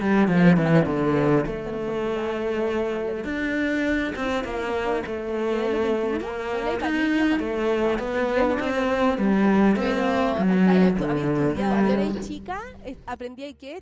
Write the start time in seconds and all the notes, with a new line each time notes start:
0.00 G3
0.27 F3
0.56 E3
0.85 D3
1.46 A3
3.24 D4
4.15 C4
4.43 A#3
5.06 A3
6.20 A#3
6.80 D#4
7.39 A3
7.98 B3
8.59 C4
9.18 G3
9.76 C4
10.37 F#3
10.98 D3
11.55 G3